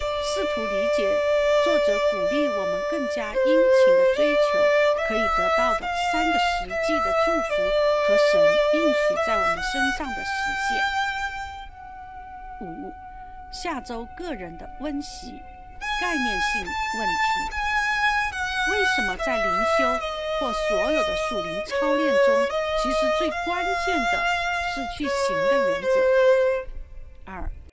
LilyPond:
\new Staff \with { instrumentName = "violin" } { \time 4/4 \tempo 4 = 72 d''1 | c''4 d''4 e''4 f''4 | e''4 d''2 e''8 fis''8 | g''2 fis''2~ |
fis''2. gis''4 | a''4 gis''4 fis''4 e''4 | dis''2 cis''4 dis''4 | f''2 cis''4 c''4 | }